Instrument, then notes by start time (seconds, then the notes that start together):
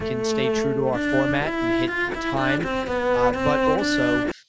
cello
0.00 A3
0.93 D4
1.45 E4
1.88 F4
2.14 E4
2.37 D4
2.63 C4
2.87 B3
3.33 C4
3.79 D4